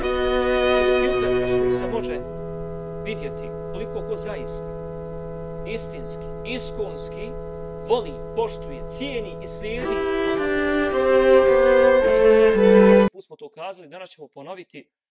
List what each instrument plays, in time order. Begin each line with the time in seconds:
0.00 cello B3, viola F#4, violin B4 D#5
1.11 cello B2
1.65 violin E5
2.19 cello E3, viola G#4
9.81 cello E4, viola G4
10.37 cello D4
10.92 cello C4, violin C5
11.47 cello B3
12.01 cello A3, viola A4
12.52 cello G3, violin B4